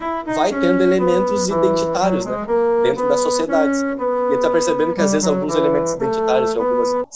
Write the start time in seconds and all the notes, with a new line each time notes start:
0.00 E4
0.26 D#4
0.50 C#4
0.98 B3
1.49 E3
2.01 F#3
2.24 G#3
2.46 A#3
2.95 B3
3.47 C#4
3.98 B3
4.96 G3
5.21 F#3
5.47 E3
5.99 A3
6.57 B3